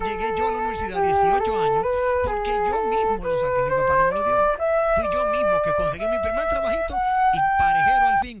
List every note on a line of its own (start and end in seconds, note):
0.00 0.92 A4
0.93 1.39 G4
1.39 1.82 A4
1.82 2.26 B4
2.26 2.72 G#4
2.72 3.17 A4
3.23 3.69 B4
3.69 4.10 C5
4.10 4.56 D5
4.59 5.02 E5
5.02 5.94 D5
5.98 6.89 E5
6.90 7.35 F#5
7.35 8.22 G5